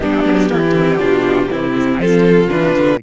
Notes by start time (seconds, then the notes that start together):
0.00 G3 B3 D4 G4
0.25 F#3
0.52 E3 E4
0.76 C4
0.98 B2 D4 F4
1.50 C3 C4 E4
1.98 F3 F4 A4
2.48 E3 D4 B4
2.75 D3